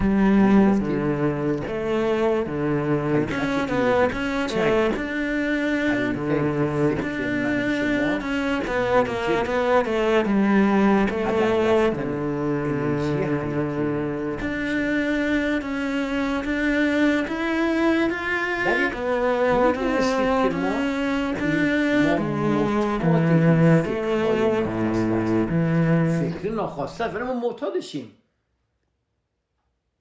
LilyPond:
\new Staff \with { instrumentName = "cello" } { \time 4/4 \tempo 4 = 73 g4 d4 a4 d4 | cis'8 b8 cis'8 a8 d'4. d8~ | d8 d'4. cis'8 b8 ais8 b8 | a8 g4 a4 d4.~ |
d4. d'4. cis'4 | d'4 e'4 f'4 b4 | c'4 cis'4 d'4 gis4 | e4 a4 a,4 e4 | }